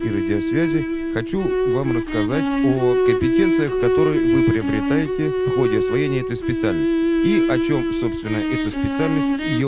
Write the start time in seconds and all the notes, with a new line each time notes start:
0.00 E4
1.37 F#4
1.84 E4
2.07 D#4
2.29 C#4
2.76 F#4
3.20 E4
3.68 F#4
4.12 E4
4.60 C#4
5.04 F#4
6.41 E4
8.24 D#4
8.73 C#4
9.38 D#4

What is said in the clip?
и радиосвязи. Хочу вам рассказать о компетенциях, которые вы приобретаете в ходе освоения этой специальности. И о чем, собственно, эта специальность, ее